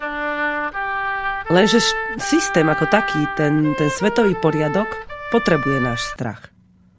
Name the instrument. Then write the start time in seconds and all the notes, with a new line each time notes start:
oboe
0.00 D4
0.72 G4
1.45 A4
2.19 G4
3.63 C5
3.99 A#4
4.31 A4
5.08 D5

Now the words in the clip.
Lenže systém ako taký, ten, ten svetový poriadok, potrebuje náš strach.